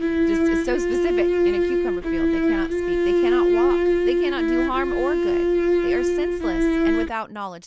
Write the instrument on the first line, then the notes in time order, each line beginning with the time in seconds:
viola
0.00 E4
0.66 F4
2.03 E4
2.69 F4
4.37 E4
4.73 F4
6.40 E4